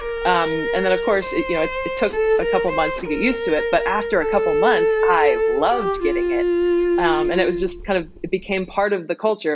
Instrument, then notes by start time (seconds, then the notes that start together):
viola
0.00 A#4
1.21 C5
2.12 A4
2.42 A#4
2.68 C5
3.05 A#4
4.21 A4
5.70 G4
6.00 F4